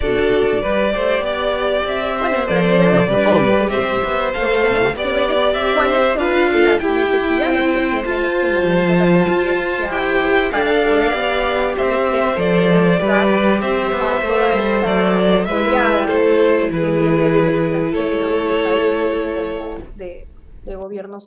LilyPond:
<<
  \new Staff \with { instrumentName = "violin" } { \time 4/4 \tempo 4 = 97 d''2. e''4 | d''2 e''4 f''4 | d''4 e''4 f''4 g''4~ | g''4 a''2. |
g''4 f''2 e''4 | d''2 e''2 | d''4 e''4 c''4 b'4~ | b'4 cis''2. | }
  \new Staff \with { instrumentName = "violin" } { \time 4/4 a'4 b'8 c''8 d''4. c''8~ | c''4 b'4 c''2 | d''4. c''8 b'8 a'8 g'4 | c''1~ |
c''4 d''2 c''4~ | c''4 b'4 c''2~ | c''4 b'4 a'4 gis'4~ | gis'4 a'2. | }
  \new Staff \with { instrumentName = "viola" } { \time 4/4 fis'4 g'2. | a'4 g'2 a'4 | g'2 f'4 e'4~ | e'4 f'2. |
g'4 a'4 g'2 | a'4 g'2 a'4~ | a'4 e'2.~ | e'1 | }
  \new Staff \with { instrumentName = "cello" } { \time 4/4 d'4 g8 a8 b4 c'4 | f4 g4 c'8 b8 a4 | b4 c'4 d'4 e'4 | c'4 f'4 f4 f'4 |
e'4 d'4 b4 c'4 | f4 g4 c'8 b8 a8 g8 | fis4 gis4 a4 e4~ | e4 a2. | }
>>